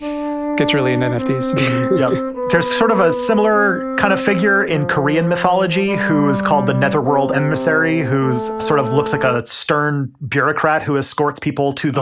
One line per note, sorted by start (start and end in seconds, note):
0.00 1.16 D4
1.16 2.33 C4
2.33 3.51 B3
3.51 4.68 C4
4.68 5.86 F3
5.86 7.01 G3
7.01 8.18 C3
8.20 9.38 A3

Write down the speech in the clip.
Gets really into NFTs. yep. There's sort of a similar kind of figure in Korean mythology who is called the Netherworld Emissary, who's sort of looks like a stern bureaucrat who escorts people to the